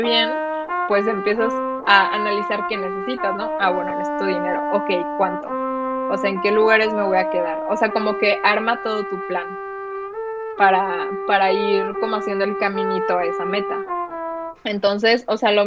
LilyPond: \new Staff \with { instrumentName = "trombone" } { \time 4/4 \tempo 4 = 132 dis'4. f'8 g'4 c'4 | f'2 g'4 f'8 dis'8 | d'1 | c'2 f'4 dis'4~ |
dis'4~ dis'16 g'2~ g'8.~ | g'2~ g'16 a'4 g'8.~ | g'4~ g'16 a'4 g'4.~ g'16 | a'4 g'4. f'8 e'4 | }